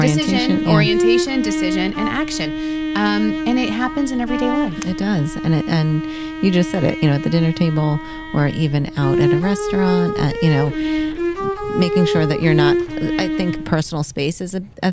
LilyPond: \new Staff \with { instrumentName = "viola" } { \time 4/4 \tempo 4 = 140 dis'2 f'4 dis'4~ | dis'8 d'8 dis'2.~ | dis'2 d'4 dis'4~ | dis'1~ |
dis'1~ | dis'4 f'4 gis'2 | ais'4 dis'4 f'8 g'8 gis'4~ | gis'4 f'4 dis'2 | }